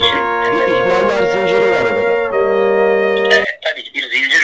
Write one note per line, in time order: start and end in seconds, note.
0.00 2.30 A#3
0.00 1.15 F4
0.00 0.56 A#4
0.00 1.15 C#5
0.58 1.15 C5
1.15 2.30 A#4
1.15 3.44 C#5
1.15 2.31 F5
2.30 3.44 G3
2.30 3.44 A#3
2.30 3.44 D#5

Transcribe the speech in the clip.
Şimdi bir ihmaller zinciri var orada. Evet tabii bir